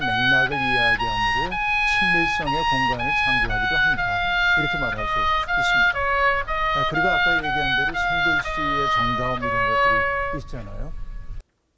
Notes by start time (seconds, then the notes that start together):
0.00 F#5
0.50 G#5
0.98 A#5
1.51 G#5
2.46 A#5
2.98 G#5
3.49 F#5
3.96 F5
4.97 D#5
5.47 F5
5.93 C#5
6.47 D#5
6.93 F5
7.42 F#5
7.93 F5
8.43 D#5
9.40 C#5